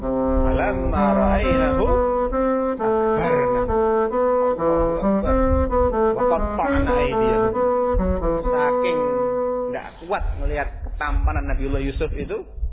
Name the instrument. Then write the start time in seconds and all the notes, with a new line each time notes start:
bassoon
0.00 C3
0.94 G3
1.41 C4
1.84 B3
2.31 C4
2.78 A3
3.21 B3
3.67 A3
4.09 B3
4.57 E3
5.01 G3
5.24 C4
5.69 B3
5.90 A3
6.17 B3
6.36 G#3
6.63 C#4
6.85 B3
7.10 A3
7.52 B3
7.98 F#3
8.20 E3
8.41 B3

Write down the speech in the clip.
Falamma ra'ainahu akbarnahu. Allahu akbar. Wa qatta'na aydiyahunna. Saking tidak kuat melihat ketampanan Nabiullah Yusuf itu